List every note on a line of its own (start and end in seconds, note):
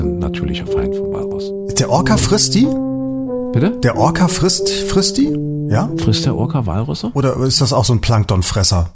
0.00 0.65 F3
0.66 1.96 G3
1.97 2.61 C3
2.61 3.26 C4
3.26 3.91 B3
3.93 4.25 E3
4.25 4.57 F#3
4.57 5.21 G3
5.21 5.87 D3
5.88 6.53 E3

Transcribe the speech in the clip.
ein natürlicher Feind vom Walross. Der Orca frisst die? Bitte? Der Orca frisst, frisst die? Ja? Frisst der Orca Walrosser? Oder ist das auch so ein Planktonfresser?